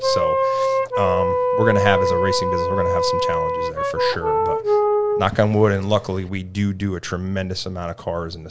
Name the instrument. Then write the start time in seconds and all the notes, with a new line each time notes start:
saxophone
0.00 C5
0.90 B4
3.73 C#5
3.93 B4
4.19 A4
4.61 G#4